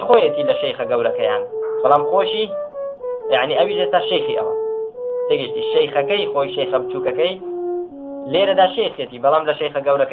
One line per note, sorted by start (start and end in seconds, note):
0.00 0.74 D5
0.76 1.00 C#5
1.01 1.49 B4
1.49 2.46 A4
2.46 2.71 D5
2.71 2.96 C#5
2.99 3.20 B4
3.20 3.45 A4
3.50 3.94 G#4
3.94 4.93 A4
4.94 5.43 B4
5.43 5.88 A4
5.88 6.38 G#4
6.38 7.37 F#4
7.39 7.89 F4
7.89 8.87 C#4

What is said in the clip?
خويتي لشيخ قولك يعني. بلام خوشي يعني أبي جتا شيخي أوا تجد الشيخ كي خوي شيخ بچوك كي. ليرة دا شيخيتي بلام لشيخ قولك